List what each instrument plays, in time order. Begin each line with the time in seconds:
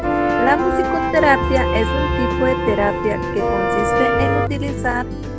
0.00 bassoon D4, clarinet F4, oboe A4, flute F5
0.56 bassoon C4, oboe C5, flute G5
0.84 clarinet E4
1.11 bassoon F3, clarinet F4, flute A5
3.37 bassoon A#3, oboe D5, flute F5
3.92 clarinet A#4
4.21 clarinet G#4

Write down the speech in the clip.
La musicoterapia es un tipo de terapia que consiste en utilizar